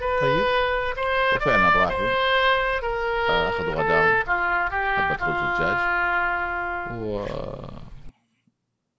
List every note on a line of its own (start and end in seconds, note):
0.00 0.94 B4
0.96 1.39 C5
1.39 1.87 D5
1.89 2.82 C5
2.82 3.76 A#4
3.77 4.24 A4
4.26 4.70 F4
4.70 5.17 G4
5.19 7.08 F4